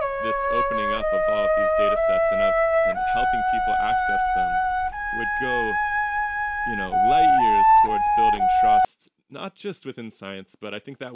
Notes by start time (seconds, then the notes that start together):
0.00 C#5
0.99 D#5
1.95 E5
2.94 F#5
4.91 G#5
6.89 F#5
7.37 A5
7.87 G#5
8.37 F#5